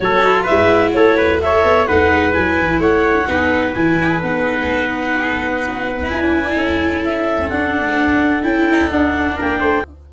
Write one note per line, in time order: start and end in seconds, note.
0.00 0.46 F#3
0.00 0.47 F#4
0.00 0.43 A4
0.00 0.45 C#5
0.43 1.41 E4
0.43 0.90 B4
0.43 0.92 E5
0.50 0.95 G#3
0.93 1.63 A3
0.93 1.17 A4
0.93 1.40 C#5
1.17 1.40 B4
1.40 1.88 A4
1.40 1.87 C#5
1.40 1.87 E5
1.63 1.87 B3
1.87 2.11 A3
1.87 2.31 D#4
1.87 2.80 B4
1.87 2.33 F#5
2.11 2.34 G#3
2.31 2.59 F#3
2.31 3.25 E4
2.31 2.80 G#5
2.59 2.78 E3
2.78 3.25 A3
2.78 3.27 C#5
2.78 3.74 F#5
3.26 3.75 B3
3.26 3.73 D#4
3.26 6.56 B4
3.74 4.22 E3
3.74 4.22 E4
3.74 4.21 G#5
4.22 6.10 B3
4.22 6.07 D#4
4.22 6.08 F#5
6.07 7.48 E4
6.07 6.55 E4
6.07 7.02 G#5
6.55 7.49 C#4
6.55 9.35 A4
7.03 7.49 E5
7.49 8.43 D4
7.49 8.43 F#5
8.43 8.90 C#4
8.43 8.89 E4
8.43 8.89 G5
8.90 9.38 D4
8.90 9.84 D4
8.90 9.37 F#5
9.35 9.60 A#3
9.35 9.58 A#4
9.35 9.84 G5
9.59 9.83 A3
9.59 9.83 C5